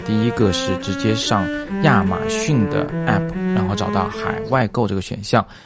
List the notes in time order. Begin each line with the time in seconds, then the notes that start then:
0.00 A#3
0.41 C4
0.81 C#4
1.25 D4
1.69 G3
2.07 A3
2.48 D3
2.91 E3
3.33 F#3
3.70 G#3
4.12 A3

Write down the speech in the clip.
第一个是直接上亚马逊的 App，然后找到海外购这个选项